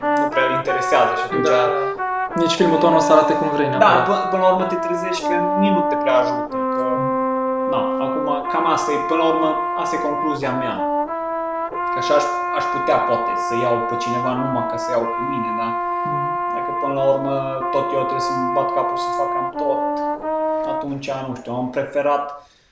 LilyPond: \new Staff \with { instrumentName = "trombone" } { \time 4/4 \tempo 4 = 92 d'8 e'8 fis'4 g'4 fis'8 e'8 | d'2 fis'4 e'4 | d'2 c'2~ | c'4 f'2. |
e'8 d'8 e'4 f'2~ | f'2 e'4 f'4~ | f'2 e'4 f'4~ | f'2 d'4 dis'4 | }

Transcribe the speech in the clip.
nu prea îl interesează și atunci... Da. Nici filmul tău nu o să arate cum vrei Da, neapărat. până, până la urmă te trezești că nici nu te prea ajută. Că, na, acum, cam asta e, până la urmă, asta e concluzia mea. Că așa aș, aș putea, poate, să iau pe cineva numai ca să iau cu mine, dar Mhm. dacă până la urmă tot eu trebuie să-mi bat capul să fac cam tot, atunci, nu știu, am preferat